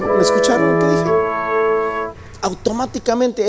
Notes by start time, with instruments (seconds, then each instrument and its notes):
0.00 tuba G#3, trombone E4, horn B4, trumpet D5
0.54 tuba E3, horn G#4
1.05 tuba A3, horn A4, trumpet C#5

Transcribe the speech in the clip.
¿Me escucharon que dije? Automáticamente.